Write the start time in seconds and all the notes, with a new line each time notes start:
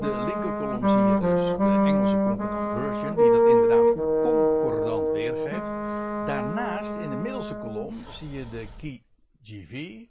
0.00 G#3
0.81 G3
1.20 F3
1.57 G3
2.38 G#3
3.15 A#3
3.94 D#3
5.50 G#3